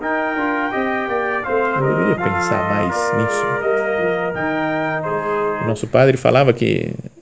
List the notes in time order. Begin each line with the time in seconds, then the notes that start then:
0.00 D#4 A#4 G5
0.34 D4 F4
0.71 C4 G4 D#5
1.07 A#3 D5
1.43 A3 C4 C5 F5
1.77 G3 A#4
1.83 D#5
2.14 F3 F5
2.20 F4 A4
2.53 D#5
2.88 A#3 A#4 D5
3.26 G#3
3.61 G3 A#3 D#5
3.97 F3
4.34 D#3 D#4 G5
5.03 G#3 G#4 C5